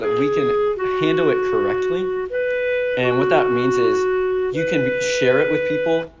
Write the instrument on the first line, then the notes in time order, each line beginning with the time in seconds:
clarinet
0.00 G#4
0.76 F#4
2.29 B4
3.02 F#4
4.53 B4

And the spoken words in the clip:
that we can handle it correctly. And what that means is you can share it with people